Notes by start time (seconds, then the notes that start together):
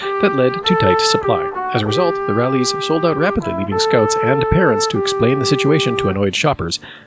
0.01 G4
0.63 A4
1.22 G4
1.54 F#4
1.87 G4
3.40 E4
3.71 A4
4.93 G4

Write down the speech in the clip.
that led to tight supply. As a result, the rallies sold out rapidly, leaving Scouts and parents to explain the situation to annoyed shoppers,